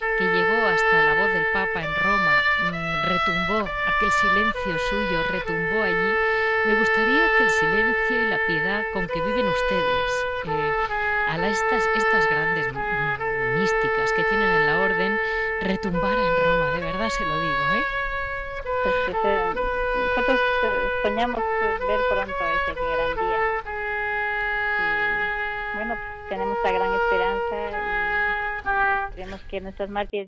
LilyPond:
\new Staff \with { instrumentName = "oboe" } { \time 4/4 \tempo 4 = 66 a'2 d''4 e''4 | d''4 b'4 a'2~ | a'2 b'4. a'8 | gis'8 a'4. gis'8 a'4.~ |
a'4. b'4 cis''4.~ | cis''8 b'8 a'8 b'2 a'8 | b'8 cis''8 b'8 a'8 gis'2~ | gis'4 ais'4. gis'4 g'8 | }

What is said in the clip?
que llegó hasta la voz del Papa en Roma, mm, retumbó, aquel silencio suyo retumbó allí. Me gustaría que el silencio y la piedad con que viven ustedes, eh, a la, estas, estas grandes mm, místicas que tienen en la orden, retumbara en Roma. De verdad se lo digo, ¿eh? Pues nosotros eh, soñamos ver pronto ese gran día. Y bueno, pues tenemos la gran esperanza y esperemos que nuestras mártires